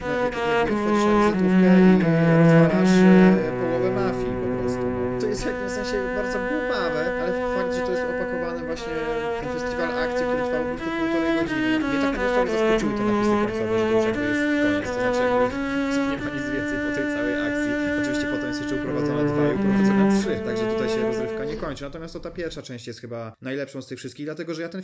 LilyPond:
\new Staff \with { instrumentName = "cello" } { \time 4/4 \tempo 4 = 89 b8 ais8 gis4 fis4 e4 | fis4 b,2. | b1~ | b4 ais4 b2 |
e'4 dis'8 cis'8 b8 a8 gis4 | a4 d'4 b4 cis'4 | d'1 | d4 g4 a2 | }